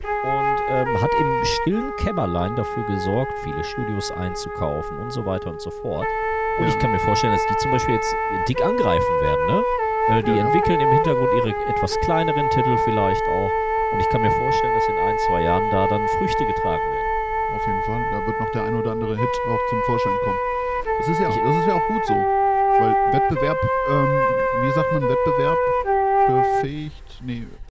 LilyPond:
\new Staff \with { instrumentName = "flute" } { \time 4/4 \tempo 4 = 72 gis'4 ais'4 gis'2~ | gis'2.~ gis'16 a'8.~ | a'2~ a'16 b'4. a'16~ | a'16 gis'8 a'8 b'8 gis'8 a'4.~ a'16~ |
a'1~ | a'2. b'4~ | b'4 a'4. g'4. | c''2 b'4 g'4 | }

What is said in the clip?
und ähm, hat im stillen Kämmerlein dafür gesorgt, viele Studios einzukaufen und so weiter und so fort. Und Ja. ich kann mir vorstellen, dass die zum Beispiel jetzt dick angreifen werden, ne? Äh, die Ja, entwickeln im Hintergrund ihre etwas kleineren Titel vielleicht auch. Und ich kann mir vorstellen, dass in ein, zwei Jahren da dann Früchte getragen werden. Auf jeden Fall. Da wird noch der ein oder andere Hit auch zum Vorschein kommen. Das ist ja, Ich- das ist ja auch gut so. Weil Wettbewerb, ähm, wie sagt man, Wettbewerb befähigt, nee,